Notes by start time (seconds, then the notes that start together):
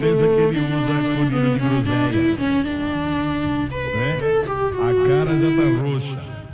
0.00 A3
0.53 D4
1.31 B3
1.58 C#4
1.85 D4
2.11 E4
2.37 C#4
2.63 D4
3.71 B4
4.20 A4
4.46 G4
4.73 F#4
5.27 E4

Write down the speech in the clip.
pensa que ele usa colírio de groselha. Né? A cara já tá roxa.